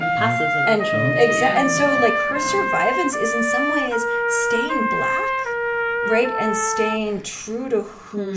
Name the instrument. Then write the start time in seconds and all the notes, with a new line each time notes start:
trumpet
0.00 F5
0.79 D#5
1.55 D5
2.33 C5
3.12 D5
3.91 A#4
4.69 C5
5.45 A#4
6.23 A4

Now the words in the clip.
And passes And eventually. exa- and so like her survivance is in some ways staying black, right, and staying true to who hmm.